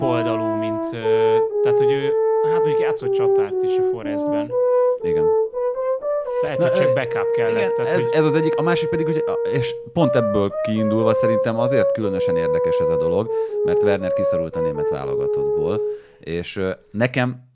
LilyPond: \new Staff \with { instrumentName = "horn" } { \time 4/4 \tempo 4 = 120 e'2 a'4 gis'4 | a'2 g'4 fis'4 | d'4 b'4 a'4 b'8 c''8 | d''8 b'8 c''4 ais'2~ |
ais'1 | d''4 dis''8 cis''8 c''4 cis''4 | b'2~ b'8 a'8 gis'4 | cis''4 b'8 a'8 gis'2 | }